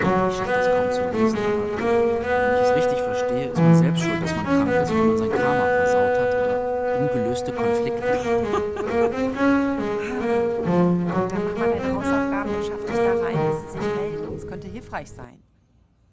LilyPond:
\new Staff \with { instrumentName = "double bass" } { \time 4/4 \tempo 4 = 135 fis4 b4. a8 gis4 | ais4 b2. | e4 e'8 dis'8 cis'8 b8 a4 | b1~ |
b4 ais4 b8 ais8 gis4 | ais8 c'8 cis'4 gis4 ais4 | f4 fis8 gis8 ais8 c'8 cis'4 | gis4 ais4 dis4 gis4 | }